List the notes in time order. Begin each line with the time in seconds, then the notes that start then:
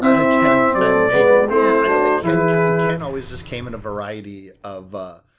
0.00 C4 E4 E5
0.74 F#3 A4 D5
1.10 G#3 B3 B4
1.48 A3 C4 E4 C5
1.85 D4 F#4
2.22 E3 E4 G#4 B4